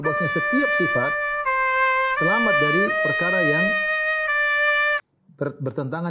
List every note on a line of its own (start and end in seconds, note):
0.03 1.44 D5
1.44 2.16 C5
2.16 2.87 D5
2.87 4.27 D#5
4.27 4.99 D5